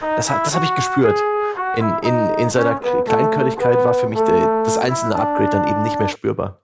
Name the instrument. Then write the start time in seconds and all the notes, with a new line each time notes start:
trombone
0.01 D#4
0.26 E4
0.52 F#4
1.03 G#4
1.56 F#4
1.80 E4
2.02 D#4
2.55 C#4
2.83 B3
3.05 A3
3.59 B3
4.14 A3
4.87 E4
5.12 D4